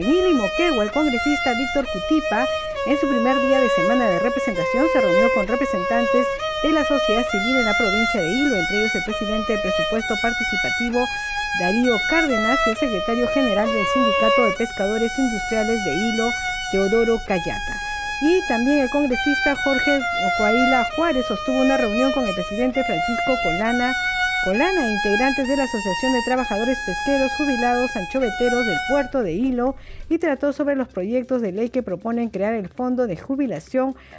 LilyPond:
\new Staff \with { instrumentName = "violin" } { \time 4/4 \tempo 4 = 66 dis''4 f''4 dis''4 cis''4~ | cis''4 c''4 cis''4 dis''4 | f''4 fis''4 dis''4 fis''4 | gis''4 fis''8 e''8 dis''4 cis''4 |
fis''2. gis''4~ | gis''4 g''8 fis''8 f''4 dis''4~ | dis''4 f''4 fis''4 gis''4 | ais''4 gis''2 fis''4 | }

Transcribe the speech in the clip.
En Hilo el congresista Víctor Cutipa, en su primer día de semana de representación, se reunió con representantes de la sociedad civil en la provincia de Hilo, entre ellos el presidente de presupuesto participativo Darío Cárdenas y el secretario general del Sindicato de Pescadores Industriales de Hilo, Teodoro Cayata. Y también el congresista Jorge Coaila Juárez sostuvo una reunión con el presidente Francisco Colana Colana, integrantes de la Asociación de Trabajadores Pesqueros Jubilados Anchoveteros del Puerto de Hilo, y trató sobre los proyectos de ley que proponen crear el Fondo de Jubilación